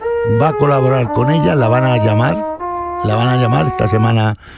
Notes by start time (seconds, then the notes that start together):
0.00 A#4
0.50 G#4
1.06 D4
1.56 D#4
2.59 F4
3.10 F#4